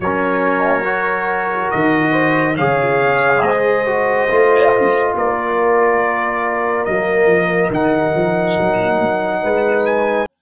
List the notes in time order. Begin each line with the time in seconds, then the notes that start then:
0.00 F#3 C#4 A#4 C#5
0.83 F#4
1.70 D#3 D#5
2.11 C5
2.56 C#3 G#4 C#5 F5
3.42 G#3 C5 D#5
3.86 F#4
4.30 A3 F4
5.14 A#3 A#4 D5
6.84 F#3 A#3 D#5
7.26 F3
7.70 D#3 D#4 F#5
8.14 F3
8.58 F#3
9.41 G#3 B4
9.85 G#5